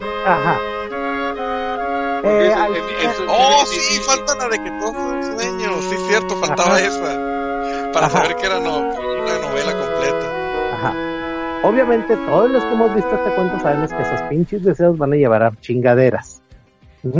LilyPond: <<
  \new Staff \with { instrumentName = "flute" } { \time 4/4 \tempo 4 = 134 dis''2 f''4 fis''4 | f''4 dis''2.~ | dis''2 gis''2 | ais''2. f''4~ |
f''2. fis''4 | dis''4 e''2 fis''4 | gis''1 | fis''2. e''4 | }
  \new Staff \with { instrumentName = "oboe" } { \time 4/4 c''2 cis''4 dis''4 | cis''4 c''2.~ | c''2. cis''4~ | cis''1~ |
cis''1 | b'1~ | b'2. cis''4~ | cis''4 b'4. a'8 gis'4 | }
  \new Staff \with { instrumentName = "clarinet" } { \time 4/4 gis'1~ | gis'1~ | gis'2 dis'4 f'4 | fis'2. gis'4~ |
gis'2. cis'4 | fis'4 gis'2 fis'4 | e'1~ | e'2 dis'4 b4 | }
  \new Staff \with { instrumentName = "bassoon" } { \time 4/4 gis2 cis'4 c'4 | cis'4 gis2.~ | gis2. cis'4 | fis2. cis'4~ |
cis'2 b4 ais4 | b8 a8 gis8 fis8 e4. dis8 | e4 e'4 dis'4 cis'8 b8 | a4 b4 b,4 e4 | }
>>